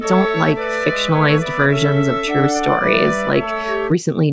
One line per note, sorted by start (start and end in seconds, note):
0.00 0.84 A3
0.00 0.55 A4
0.00 0.55 C#5
0.00 2.23 E5
0.55 1.68 B4
0.55 1.11 D5
0.84 1.12 G#3
1.12 1.41 A3
1.12 1.40 C#5
1.40 1.68 B3
1.40 1.68 D5
1.68 2.24 C#4
1.68 2.79 A4
1.68 2.53 E5
2.25 2.79 D4
2.25 2.80 F#5
2.53 3.33 D5
2.79 3.35 G3
2.79 3.35 B4
2.79 3.92 E5
3.33 3.92 A3
3.33 3.66 A4
3.33 3.89 C#5
3.67 3.92 G4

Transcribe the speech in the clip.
don't like fictionalized versions of true stories. Like recently,